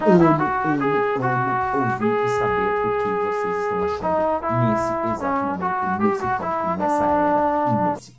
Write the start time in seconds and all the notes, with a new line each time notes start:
0.00 D#4
0.19 E4
0.39 F#4
0.80 G#4
1.22 F#4
2.00 G#4
4.02 D#4
4.42 E4
5.19 C#4
5.61 F#4
5.99 G4
6.20 F#4
6.41 E4
6.78 D4